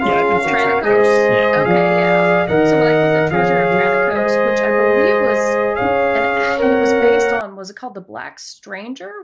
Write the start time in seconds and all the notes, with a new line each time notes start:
0.00 C#4 F4 G#4 F5
0.42 F#4 A#4
0.82 G#3 G#4 C5 D#5
1.65 F3 D5 F5
2.47 D#3 A#4 D#5 F#5
3.30 F3 G#4 C#5 F5
3.70 F#3
4.11 G#3 C5 D#5
5.75 C#4 C#5 F5
6.57 C4 A#4 F#5
6.98 A#3